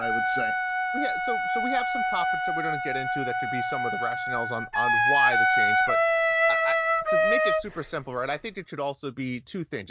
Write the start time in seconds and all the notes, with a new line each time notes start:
0.00 F#5
4.72 G#5
5.31 F#5
5.88 E5
7.05 D#5